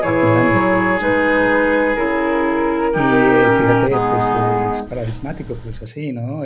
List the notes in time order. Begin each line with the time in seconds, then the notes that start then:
0.00 E3 E4 G#4 C#5
0.52 F#3
0.99 G#3 D#4 B4
1.95 C#3 E4 A#4
2.92 D#3 D#4 G4
3.40 C#4
3.89 G#3 B3 D#4 G#4